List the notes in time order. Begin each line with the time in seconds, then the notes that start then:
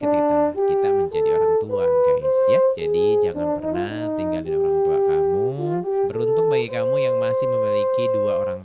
0.01 D4
0.55 G4
1.11 A4
1.69 B4
2.21 C5
2.77 G#4
3.34 D4
3.61 D#4
3.73 F4
3.89 D#4
4.44 G4
5.57 F4
5.83 G4
6.11 A4
6.68 C5